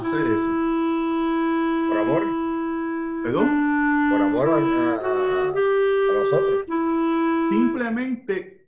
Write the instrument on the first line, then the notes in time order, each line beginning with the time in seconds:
clarinet
0.00 E4
3.34 D4
4.41 E4
5.00 F#4
5.53 G4
6.67 E4